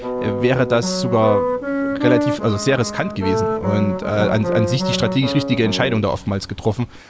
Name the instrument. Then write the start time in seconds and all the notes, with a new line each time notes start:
bassoon
0.00 B2
0.81 F#3
1.18 B3
1.61 C#4
1.98 D4
2.38 G#3
3.20 A3
3.62 F#3
4.01 G#3
4.17 F#3
4.41 F3
4.78 F#3
5.20 C#3
5.60 F#2